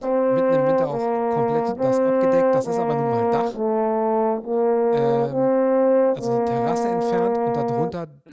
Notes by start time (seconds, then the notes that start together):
0.01 C4
0.89 A#3
1.76 C4
2.64 A#3
3.54 A3
4.43 A#3
5.30 C4
6.17 A#3